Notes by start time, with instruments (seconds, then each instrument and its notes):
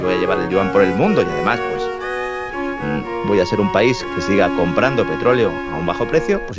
0.00 double bass C#4, clarinet E4, viola G#4, flute C#5
0.25 double bass B3, clarinet D#4
0.50 double bass A#3, clarinet C#4, viola C#5, flute F#5
0.74 double bass G#3, viola B4
1.02 double bass F#3, clarinet F#4, viola A#4
1.25 double bass G#3, viola B4
1.51 double bass A#3, viola C#5
1.79 viola A#4
1.98 double bass B3, viola D#5, flute G#5
2.51 double bass C#4, clarinet F4, viola C#5
2.77 double bass B3, clarinet D#4
3.02 double bass A#3, clarinet F4, flute A#5
3.27 double bass G#3
3.50 double bass F#3, clarinet F#4
3.98 double bass C#4, clarinet F4, flute G#5
6.02 double bass A#3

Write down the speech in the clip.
voy a llevar el yuan por el mundo. Y además, pues mm, voy a ser un país que siga comprando petróleo a un bajo precio. Pues